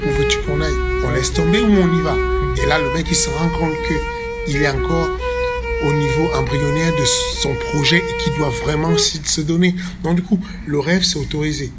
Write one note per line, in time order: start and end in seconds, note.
0.00 0.43 G#4
0.44 1.30 F#4
1.33 1.72 G#4
1.72 2.57 F#4
2.57 3.00 B4
3.04 4.52 A#4
4.52 4.73 G#4
4.76 5.19 F#4
5.19 5.61 B4
5.61 6.46 A#4
6.46 7.32 B4
7.34 8.85 A#4
8.86 9.07 G#4